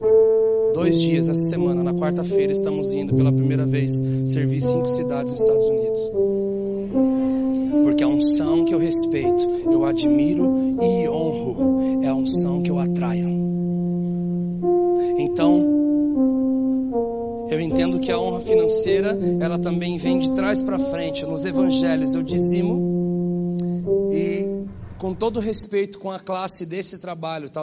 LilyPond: \new Staff \with { instrumentName = "tuba" } { \time 4/4 \tempo 4 = 78 a4 e4 f4 g4 | c2 b4 a4 | g4 c'4 d'4 e'4 | f'8 e'8 d'8 c'8 ais4 c'4 |
f2. f'4 | d'4 c'4 ais4 c'8 ais8 | a8 g8 f4 c'4 cis'4 | c'4 f2 g4 | }